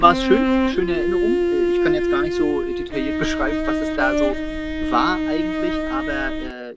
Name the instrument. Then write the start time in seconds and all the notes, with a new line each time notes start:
viola
0.01 C4
0.73 F4
2.91 D#4
3.99 D4
4.32 D#4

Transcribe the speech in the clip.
war es schön, schöne Erinnerung. Äh, ich kann jetzt gar nicht so detailliert beschreiben, was es da so war eigentlich, aber äh,